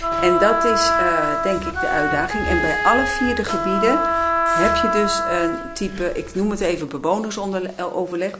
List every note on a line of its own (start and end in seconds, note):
0.00 1.73 E4
1.74 2.29 F#4
2.29 3.44 G#4
3.47 5.78 E4